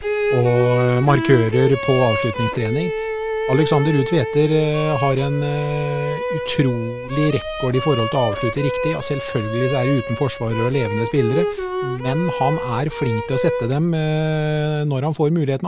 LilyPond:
\new Staff \with { instrumentName = "violin" } { \time 4/4 \tempo 4 = 140 gis'4 fis'4. e'4 a'8 | cis''4. b'8 a'2~ | a'2. cis''4 | b'1~ |
b'8 cis''8 dis''4 cis''4 d''8 cis''8 | b'4 cis''2.~ | cis''8 b'8 ais'4 gis'4 fis'4 | b'2 ais'4 b'4 | }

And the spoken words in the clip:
og markører på avslutningstrening. Alexander Ruud Tveter eh, har en eh, utrolig rekord i forhold til å avslutte riktig. Ja, selvfølgelig er det uten forsvarere og levende spillere, men han er flink til å sette dem eh, når han får muligheten.